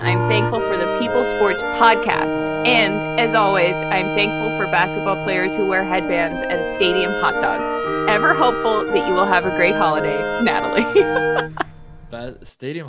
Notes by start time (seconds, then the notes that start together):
0.00 A#2 D4 F4 A#4
0.52 G3 D#4 A#4 D#5
1.03 G#3 C5 F5
1.57 A#3 D4 A#4
2.07 D#3 D#4 G5
5.25 D#4
6.02 D4
6.29 C4 C5
6.52 A#3
6.80 G#3 F5
7.30 A#3 D4 A#4
7.57 D#5
7.83 D#3 G4
8.35 D#4
8.85 A#3 D4 F5
9.41 D#3 D#4 G5
9.93 G#3 C5 F5
10.44 A#3 D4 A#4
10.95 D#3 A#3 G5